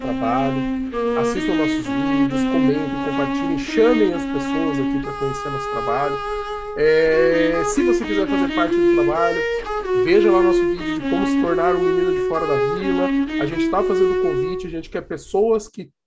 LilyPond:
\new Staff \with { instrumentName = "viola" } { \time 4/4 \tempo 4 = 131 c'2 ais4 dis'4 | cis'4 c'4 cis'2 | dis'4 cis'2 gis'4~ | gis'2. ais'8 fis'8 |
dis'8 gis'8 f'8 dis'8 cis'8 dis'8 f'4 | ais'4 gis'8 fis'8 f'4. dis'8 | cis'4 fis'2 gis'4 | cis'4 dis'8 e'8 fis'2 | }